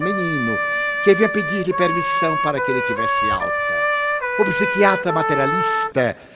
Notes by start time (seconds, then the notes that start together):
0.00 D5
1.70 C#5
2.56 B4
2.96 C#5
3.39 D5
4.21 B4
5.07 A4